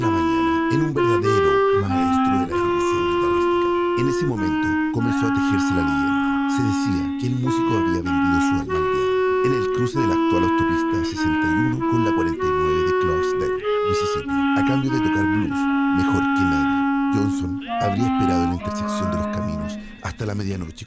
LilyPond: \new Staff \with { instrumentName = "clarinet" } { \time 4/4 \tempo 4 = 97 e'4. f'8 g'4 c'4 | f'2. dis'4 | cis'1 | e'4 cis'4 fis'2 |
e'2 dis'4 e'4 | fis'2 gis'4 cis'4 | dis'4 cis'2.~ | cis'8 ais8 c'4 gis2 | }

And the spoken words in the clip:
la mañana, en un verdadero maestro de la ejecución guitarrística. En ese momento comenzó a tejerse la leyenda. Se decía que el músico había vendido su alma al diablo. En el cruce de la actual autopista 61 con la 49 de Clarksdale, Mississippi, a cambio de tocar blues mejor que nadie. Johnson habría esperado en la intersección de los caminos hasta la medianoche